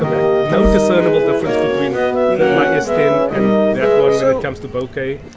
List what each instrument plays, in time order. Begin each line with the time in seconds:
0.00 double bass D#3, horn A#3 G4, clarinet D#5
0.47 double bass G3, horn D#4 A#4
0.93 double bass G#3, horn G#4, clarinet B4
1.19 horn E4
1.43 double bass A#3, horn D#4 F#4, clarinet C#5
1.68 horn C#4
1.91 double bass B3, horn B3, clarinet D#5
2.13 clarinet E5
2.38 double bass A#3, horn C#4, clarinet F#5
2.83 double bass G#3, horn B3 B4, clarinet E5
3.07 horn C#4
3.28 double bass G3, horn A#4, clarinet D#5
3.34 horn D#4
3.77 double bass G#3, horn G#4 B4, clarinet E5
4.05 clarinet D#5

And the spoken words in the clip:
the back. No discernible difference between the, my mm. S10 and that one when it comes to bokeh.